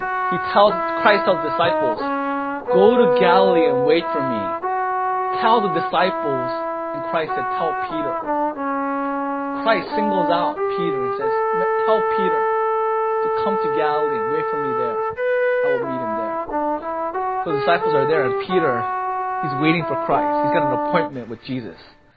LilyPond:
\new Staff \with { instrumentName = "trombone" } { \time 4/4 \tempo 4 = 91 fis'4 e'4. dis'8 cis'4 | b2 e'4 fis'4~ | fis'4 e'2 fis'4 | e'8 d'8 cis'2 d'4 |
g'4 a'2.~ | a'2. b'4 | e'4 d'8 e'8 fis'8 gis'8 a'8 g'8 | fis'2 e'8 d'4. | }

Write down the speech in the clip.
He tells Christ tells the disciples, "Go to Galilee and wait for me." Tell the disciples, and Christ said, Tell Peter. Christ singles out Peter and says, Tell Peter to come to Galilee and wait for me there. I will meet him there. So the disciples are there, and Peter, he's waiting for Christ. He's got an appointment with Jesus.